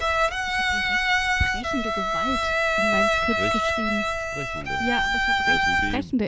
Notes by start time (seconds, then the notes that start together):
0.00 E5
0.31 F#5
1.63 E5
4.65 G5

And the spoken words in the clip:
Ich habe hier rechtsbrechende Gewalt in mein Skript Recht geschrieben. Sprechende. Ja, aber ich habe rechtsbrechende.